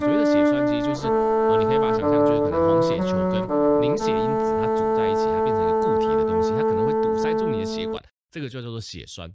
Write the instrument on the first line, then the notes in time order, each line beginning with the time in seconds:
bassoon
0.00 D4
1.02 A3
2.00 D3
2.50 E3
2.96 F#3
3.47 D3
3.98 A3